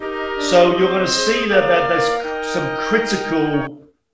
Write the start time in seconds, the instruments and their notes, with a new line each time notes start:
0.00 bassoon D#4, clarinet G4, oboe A#4, flute D#5
0.36 bassoon D4
0.74 bassoon C4, oboe C5
1.13 clarinet G#4
1.49 bassoon A#3, oboe D5, flute F5
1.86 clarinet A#4
2.20 bassoon D#4, oboe D#5, flute G5
3.52 oboe C#5